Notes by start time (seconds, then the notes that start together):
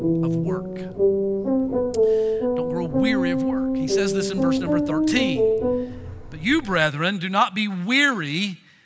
0.00 E3
0.45 F#3
0.97 G3
1.44 C4
1.72 B3
1.93 A3
2.40 B3
2.92 C4
3.88 G3
4.37 C4
4.66 D4
4.88 D#4
5.14 C4
5.35 A3
5.61 B3